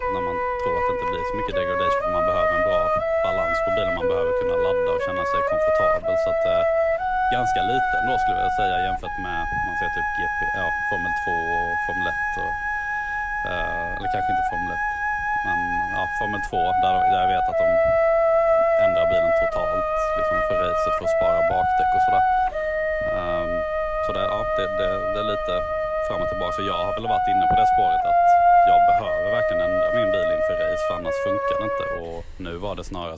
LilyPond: \new Staff \with { instrumentName = "flute" } { \time 4/4 \tempo 4 = 60 b'4. cis''8 dis''4 e''4 | b'4 cis''8 dis''8 e''4 fis''4~ | fis''4 gis''2.~ | gis''2 fis''8 gis''4.~ |
gis''8 fis''4 e''2 dis''8~ | dis''4 e''8 fis''4 dis''4.~ | dis''2. fis''4 | f''4 dis''2 cis''4 | }